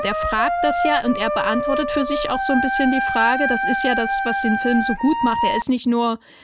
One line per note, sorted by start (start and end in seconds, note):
0.00 0.33 D#5
0.36 1.02 F5
1.03 2.32 D5
2.32 4.96 G5
4.97 5.62 A#5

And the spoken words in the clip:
Der fragt das ja und er beantwortet für sich auch so ein bisschen die Frage. Das ist ja das, was den Film so gut macht. Er ist nicht nur